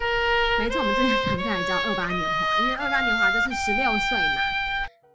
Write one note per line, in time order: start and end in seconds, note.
0.00 0.69 A#4
0.69 1.37 C5
1.37 2.07 C#5
2.08 2.78 D#5
2.79 3.49 F5
3.50 4.88 G5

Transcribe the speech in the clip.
没错，我们这边堂课还叫二八年华，因为二八年华就是十六岁嘛。